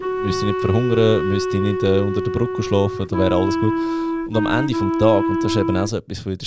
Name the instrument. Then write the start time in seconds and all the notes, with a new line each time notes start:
clarinet
0.00 F#4
3.10 E4
4.30 D#4
4.69 E4